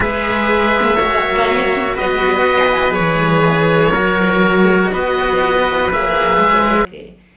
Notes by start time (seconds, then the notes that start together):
0.00 G#3 G#4 B4 E5
0.96 A#3 F#4 C#5
1.94 B3 B4 D#5
2.91 G#4 C#5
2.98 E3
3.92 F#3 F#4 A#4
4.92 B3 B4 D#5
5.90 A#3 G#4 E5
6.37 G#3